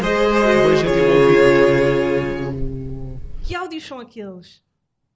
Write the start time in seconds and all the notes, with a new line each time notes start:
0.00 G#3 G#4 C5 D#5
0.43 F#4
0.83 C#3 F4 G#4 C#5